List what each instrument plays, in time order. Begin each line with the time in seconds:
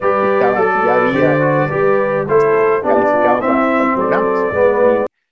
0.00 tuba G3, trombone G4, horn B4, trumpet D5
0.55 tuba F#3, trombone A4, horn A4
0.85 horn B4
1.12 tuba D3, trombone G4, horn C5
1.40 trombone F#4
1.70 tuba G3, trombone G4, horn B4
2.27 tuba A3, trombone E4, horn A4, trumpet C5
2.82 tuba B3, trombone D4, horn G4, trumpet D5
3.12 horn F4
3.38 trombone C4, tuba C4, horn E4, trumpet E5
3.94 tuba F#3, horn A4, trumpet D5
4.51 tuba G#3, trombone B3, horn B4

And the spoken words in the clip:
que estaba, que ya había eh, eh, calificado para el programa, ¿cierto? Y